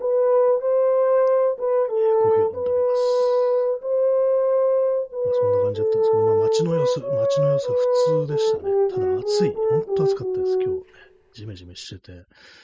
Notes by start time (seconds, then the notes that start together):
0.00 B4
0.61 C5
1.58 B4
1.88 A4
2.53 B4
3.81 C5
5.12 B4
5.74 A4
6.68 B4
7.00 C#5
7.62 B4
8.28 A4
8.62 G4
8.90 F#4
9.21 G#4
9.54 A4
9.87 G4
10.20 F#4